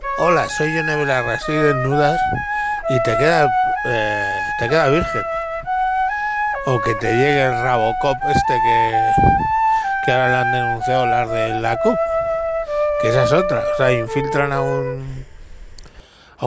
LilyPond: \new Staff \with { instrumentName = "flute" } { \time 4/4 \tempo 4 = 128 cis''4 gis''2 dis''4 | fis''4 gis''4 e''4 fis''4 | gis''2 e''2 | fis''4 gis''4 cis''4 fis''4~ |
fis''4. g''8 a''4 g''4 | a''4 g''2 fis''4 | e''8 fis''16 g''16 e''2 d''4~ | d''2 a'4 b'4 | }